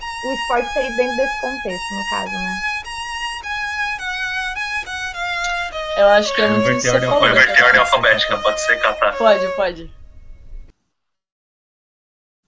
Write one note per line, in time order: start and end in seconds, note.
0.00 0.56 A#5
0.56 1.69 G#5
1.69 2.26 A#5
2.26 2.83 G#5
2.84 3.41 A#5
3.43 3.98 G#5
3.98 4.55 F#5
4.55 4.84 G#5
4.86 5.14 F#5
5.14 5.71 F5
5.71 6.26 D#5
6.26 6.83 C#5
6.84 7.41 D#5
7.45 8.00 F5
8.00 9.12 D#5
9.12 9.69 C#5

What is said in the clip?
o esporte seria dentro desse contexto, no caso, né? Eu acho que é muito Inverter ordem alfabética, ordem alfabética, pode ser, Catar? Pode, pode.